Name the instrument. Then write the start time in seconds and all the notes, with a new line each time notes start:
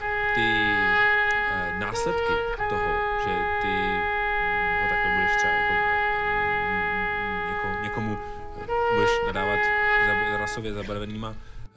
oboe
0.00 G#4
1.92 A#4
2.57 G#4
8.67 A#4
9.34 G#4